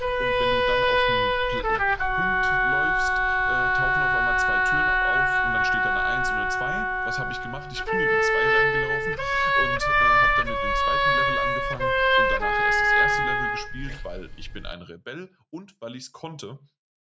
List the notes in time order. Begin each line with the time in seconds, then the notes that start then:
0.00 B4
1.63 A4
1.78 G4
1.99 F#4
7.86 A4
9.17 C#5
9.79 D5
10.45 C#5
11.79 C5
12.40 G#4